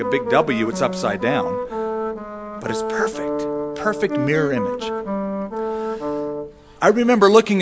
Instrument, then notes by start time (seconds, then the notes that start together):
bassoon
0.00 B3
0.24 A#3
0.45 G#3
0.70 F#3
1.18 B3
1.69 A3
2.14 G#3
2.64 A3
3.11 D3
4.08 D4
4.30 C#4
4.53 B3
4.79 A3
5.04 G3
5.49 A3
5.98 D3